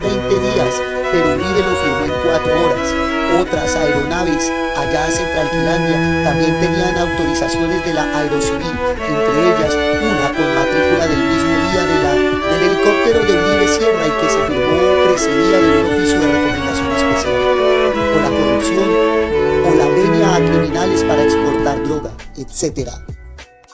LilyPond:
<<
  \new Staff \with { instrumentName = "violin" } { \time 4/4 \tempo 4 = 87 dis''4. e''8 fis''4 dis''4 | e''4 fis''4 gis''2~ | gis''1~ | gis''4 e''4 fis''4 g''4 |
a''2 g''4 fis''4 | e''4 d''4 e''4 fis''4~ | fis''8 e''8 d''4 e''8 d''8 cis''4 | b'2 a'2 | }
  \new Staff \with { instrumentName = "violin" } { \time 4/4 b'2 cis''4 b'4~ | b'8 ais'8 b'2.~ | b'1 | a'8 b'8 cis''4 d''8 cis''8 b'4 |
e''4. d''4 cis''8 d''4 | cis''4 b'4 a'4. b'8 | cis''4 b'2 a'4~ | a'4 gis'4 e'2 | }
  \new Staff \with { instrumentName = "viola" } { \time 4/4 fis'1 | e'4 dis'4 e'2~ | e'1~ | e'4 a'2 g'8 fis'8 |
e'4 fis'4 g'4 a'4~ | a'8 g'8 fis'4 e'4 d'4 | cis'4 fis'4 e'2 | fis'4 e'8 d'8 cis'2 | }
  \new Staff \with { instrumentName = "cello" } { \time 4/4 b,4 b4 ais4 b4 | cis'4 b4 e'2 | e2 e'4. d'8 | cis'8 b8 a4 d'4 e'8 d'8 |
cis'4 d'4 e'4 d'4 | a4 b4 cis'4 d'4 | ais4 b8 a8 gis4 a4 | d4 e4 a,2 | }
>>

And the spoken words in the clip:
20 días, pero Uribe lo firmó en cuatro horas. Otras aeronaves halladas en Tranquilandia también tenían autorizaciones de la Aerocivil, entre ellas una con matrícula del mismo día de la, del helicóptero de Uribe Sierra y que se firmó precedía de un oficio de recomendación especial o la corrupción, o la venia a criminales para exportar droga, etc.